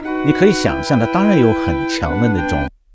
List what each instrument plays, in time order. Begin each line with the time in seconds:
0.00 tuba D#4, clarinet F#4, violin B4, trumpet F#5
0.65 tuba E4, clarinet E4, trumpet G5
2.02 tuba B3, clarinet D4, trumpet F#5
2.37 trumpet G5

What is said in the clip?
你可以想象，他当然有很强的那种